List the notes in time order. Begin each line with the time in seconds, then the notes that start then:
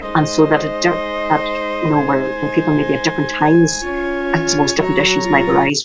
0.00 G#3 D#4 C5 D#5
1.93 G#5
3.81 C#4 F4 C#5
4.76 F#3 F#4 A#5
5.23 F4